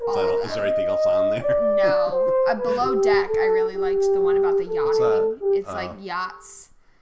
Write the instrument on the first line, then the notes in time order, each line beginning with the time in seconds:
horn
0.00 A#4
0.49 D#5
1.40 D5
2.10 C5
2.57 B4
2.81 G4
3.25 A4
3.73 G4
4.67 A4
5.40 G4